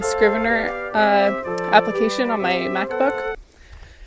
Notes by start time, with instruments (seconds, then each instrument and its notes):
0.00 tuba A3, trombone A4, horn C5, trumpet F5
0.46 tuba B3, trombone G4, horn D5
0.95 tuba C4, trumpet E5
1.19 horn C5
1.43 tuba F3, trombone A4, trumpet D5
1.89 tuba G3, trombone G4, horn B4
2.38 tuba C4, horn C5, trumpet E5
2.88 tuba B3, trombone A4, trumpet F#5
3.12 tuba A3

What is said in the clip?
Scrivener uh, application on my MacBook.